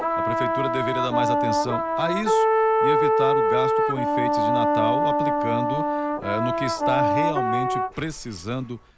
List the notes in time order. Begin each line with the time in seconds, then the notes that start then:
0.00 E4
1.10 D4
1.69 E4
2.25 A4
3.95 D4
6.22 E4
6.79 D4
7.34 F#4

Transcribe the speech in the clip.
A prefeitura deveria dar mais atenção a isso e evitar o gasto com enfeites de Natal, aplicando eh, no que está realmente precisando